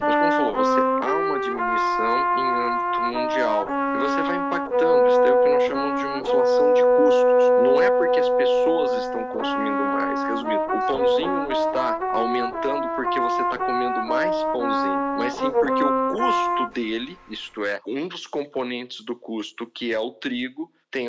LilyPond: \new Staff \with { instrumentName = "trombone" } { \time 4/4 \tempo 4 = 115 d'4 c'4 g'4 f'4~ | f'2 dis'4 cis'4~ | cis'4 b2 cis'4 | b1~ |
b2 cis'2 | dis'8 fis'8 b8 cis'8 dis'8 e'8 fis'4 | e'4 f'4 fis'4 dis'4 | cis'4. c'16 ais16 c'4 f'4 | }